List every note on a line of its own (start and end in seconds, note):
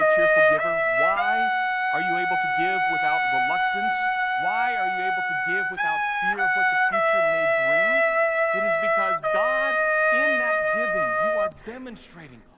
0.00 0.58 D#5
0.58 1.16 E5
1.16 5.76 F#5
5.76 6.34 G#5
6.37 6.92 F#5
6.92 9.23 E5
9.23 11.53 D#5